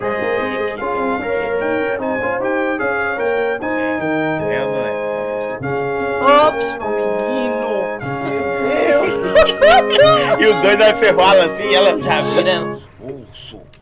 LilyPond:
<<
  \new Staff \with { instrumentName = "trumpet" } { \time 4/4 \tempo 4 = 150 dis''2 f''2 | g''4 gis''4 g''4 f''4 | g''4 gis''4 g''4 gis''4~ | gis''2 f''2 |
g''4 gis''2. | f''2. dis''4~ | dis''4 f''2. | dis''2 cis''2 | }
  \new Staff \with { instrumentName = "horn" } { \time 4/4 c''2 gis'4 cis''4~ | cis''4 c''2 cis''4~ | cis''4 c''4 ais'4 c''4~ | c''2 gis'2 |
ais'4 c''2. | gis'2 ais'2 | gis'2. ais'4~ | ais'4 gis'8 fis'8 f'2 | }
  \new Staff \with { instrumentName = "trombone" } { \time 4/4 gis'2 f'4 ais'4~ | ais'4 dis'8 f'8 g'4 gis'4 | ais'4 dis'2.~ | dis'2 cis'2~ |
cis'4 dis'2. | cis'1 | c'4 cis'2.~ | cis'4 c'4 gis2 | }
  \new Staff \with { instrumentName = "tuba" } { \time 4/4 gis8 ais8 c'8 gis8 cis'8 c'8 cis'8 ais8 | dis'8 cis'8 c'8 cis'8 dis'4 cis'4 | ais4 dis'4 dis4 gis4~ | gis2 cis4 cis'8 c'8 |
ais4 gis2. | cis4 cis'8 c'8 ais8 gis8 fis4 | gis4 cis4 cis'8 c'8 ais8 gis8 | fis4 gis4 cis2 | }
>>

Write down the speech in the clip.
Ah, me veio aqui tomar um gelinho, acabou. Esqueça tudo. É, é ou não é? Acabou sentando apaixonado. Ops, ô menino! Meu Deus! E o doido é que você fala assim, e ela já vira, ela, ouço.